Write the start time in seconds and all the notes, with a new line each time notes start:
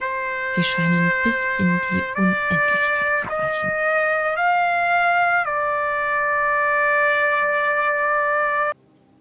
0.00 C5
2.14 D5
3.29 D#5
4.36 F5
5.45 D5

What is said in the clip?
Sie scheinen bis in die Unendlichkeit zu reichen.